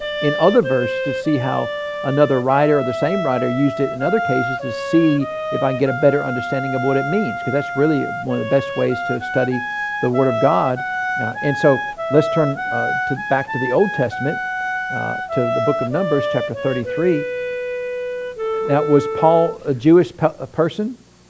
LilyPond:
\new Staff \with { instrumentName = "clarinet" } { \time 4/4 \tempo 4 = 98 d''4 c''4 d''2 | e''2~ e''8 f''4 cis''8~ | cis''8 dis''4 f''2~ f''8~ | f''4. cis''4 f''8 fis''8 gis''8~ |
gis''8 e''4 fis''4 gis''4 e''8~ | e''8 fis''4 gis''8 a''8 gis''8 fis''4~ | fis''4 e''4 d''4 cis''8 b'8~ | b'2 a'2 | }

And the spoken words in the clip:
in other verses to see how another writer or the same writer used it in other cases to see if I can get a better understanding of what it means, because that's really one of the best ways to study the Word of God. Uh, and so let's turn uh, to, back to the Old Testament, uh, to the book of Numbers, chapter 33. Now, was Paul a Jewish pe- person?